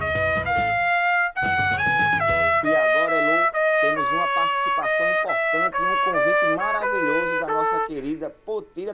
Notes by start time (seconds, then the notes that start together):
0.00 D#5
0.44 F5
1.35 F#5
1.77 G#5
2.19 E5
2.64 D#5
3.07 E5
3.53 D#5
3.96 C#5
4.82 D#5
5.28 E5
5.72 C#5
6.13 D5
6.59 C#5
6.81 B4
7.47 A4